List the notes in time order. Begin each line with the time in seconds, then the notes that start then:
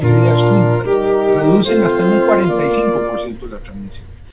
0.00 A#2 D4 F4 A#4
0.83 G3 D#4 G4
1.64 A3 C4 F4 C5
2.47 A#3 D5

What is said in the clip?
medidas juntas reducen hasta en un 45% la transmisión.